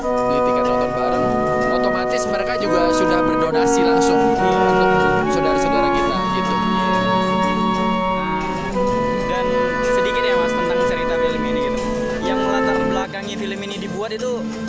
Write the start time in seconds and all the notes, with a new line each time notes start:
0.00 B3 F#4 D#5
0.90 B2
2.61 B3 D#4
3.50 A#3 C#4 F#5
4.37 F#3 F#4 A#4
5.22 C#4 C#5 G#5
5.71 F4
6.13 F#3 F#4 A#5
8.71 B3 B4 D#5
12.20 C4 A4